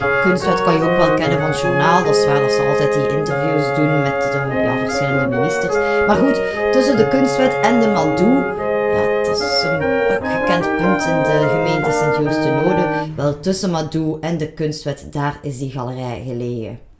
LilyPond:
<<
  \new Staff \with { instrumentName = "trumpet" } { \time 4/4 \tempo 4 = 147 f''4 cis''4 dis''4 f''8 fis''8 | gis''4 dis''2. | f''2. dis''4 | f''4 fis''4 f''4 dis''4~ |
dis''4 f''2.~ | f''4 dis''2 f''4 | g''4 gis''4 g''2 | f''2 g''2 | }
  \new Staff \with { instrumentName = "horn" } { \time 4/4 cis''4 ais'4 c''4 cis''4~ | cis''4 c''2. | cis''2. dis''4 | cis''1 |
c''4 cis''2.~ | cis''4 c''2 cis''4~ | cis''4 c''4 ais'4 c''4~ | c''4 ais'2. | }
  \new Staff \with { instrumentName = "trombone" } { \time 4/4 gis'4 fis'2 gis'4~ | gis'1~ | gis'1~ | gis'4 fis'4 gis'4 ais'4 |
gis'1~ | gis'1 | ais'4 dis'8 f'8 g'8 f'8 dis'4~ | dis'4 d'4 dis'4 d'4 | }
  \new Staff \with { instrumentName = "tuba" } { \time 4/4 cis4 fis4 f8 dis8 cis4 | f8 fis8 gis2. | cis2 cis'4 c'4 | cis'8 c'8 ais4 gis4 fis4 |
gis4 cis2~ cis8 dis8 | f8 fis8 gis2 cis'4 | c'8 ais8 c'8 d'8 dis'8 d'8 c'8 ais8 | gis8 f8 ais4 dis2 | }
>>